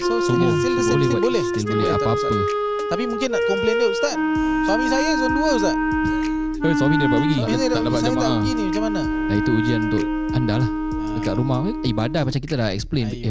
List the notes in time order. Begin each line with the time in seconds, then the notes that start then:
0.00 F4
1.63 G#4
3.29 A#4
4.11 D#4
6.58 D4
7.40 D#4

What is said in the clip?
So Subuh. still, still, still, boleh still, buat. boleh. Still boleh apa-apa. Tapi mungkin nak komplain dia Ustaz Suami saya zon 2 Ustaz Eh, suami dia dapat pergi. Suami saya tak dah dapat Saya tak jemaah. pergi ni Macam mana? Nah, itu ujian untuk anda lah. Dekat rumah. Ibadah macam kita dah explain Ayuh.